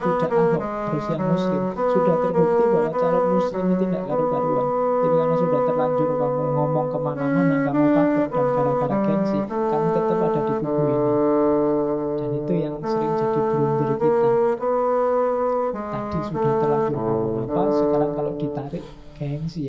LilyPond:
\new Staff \with { instrumentName = "bassoon" } { \time 4/4 \tempo 4 = 103 b8 ais8 gis4 fis4 b4 | ais4 b4 fis4 b4~ | b1~ | b16 cis'4 d'4 b4 g8.~ |
g16 a2 d4.~ d16~ | d2 a2 | ais4 b2 gis4 | a4 a,4 d2 | }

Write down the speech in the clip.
tidak Ahok, harus yang muslim. Sudah terbukti bahwa calon muslim itu tidak karu-karuan. Tapi karena sudah terlanjur kamu ngomong ke mana-mana, kamu patok dan gara-gara gengsi, kamu tetap ada di kubu ini. Dan itu yang sering jadi blunder kita. Tadi sudah terlanjur ngomong apa, sekarang kalau ditarik gengsi